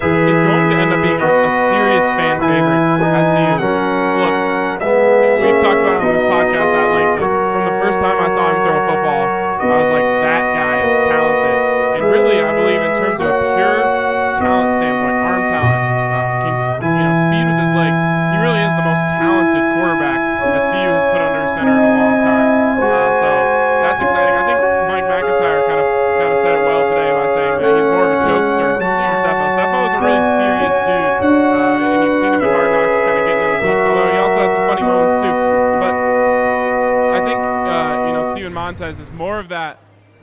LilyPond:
<<
  \new Staff \with { instrumentName = "trumpet" } { \time 4/4 \tempo 4 = 50 e''4 dis''4 gis''4 fis''4 | e''4 dis''4 cis''2 | dis''2 e''4 fis''4 | dis''2 gis''2~ |
gis''1~ | gis''4 f''2 fis''4 | a''4 gis''4 fis''4 e''4~ | e''4 dis''2. | }
  \new Staff \with { instrumentName = "horn" } { \time 4/4 b'2. ais'4 | gis'4 fis'8 gis'8 ais'2 | b'2. cis''4 | b'1~ |
b'4 cis''4 dis''4 c''4 | cis''1~ | cis''4 d''8 cis''4 b'4. | ais'4 b'2. | }
  \new Staff \with { instrumentName = "trombone" } { \time 4/4 gis'4 fis'4 e'8 dis'8 cis'4 | b8 cis'8 dis'8 f'8 fis'2~ | fis'2 gis'4 fis'4~ | fis'2 e'2~ |
e'2 dis'8 e'8 fis'4 | f'8 fis'8 gis'2 cis'4 | fis'2. gis'4 | fis'1 | }
  \new Staff \with { instrumentName = "tuba" } { \time 4/4 e4 b4 e4 fis4 | gis8 ais8 b4 fis2 | b4 ais4 gis4 ais4 | b4 b,4 e2 |
e'4 cis'4 c'4 gis4 | cis'2. a8 gis8 | fis4 b8 cis'8 d'4 cis'4 | fis4 b2. | }
>>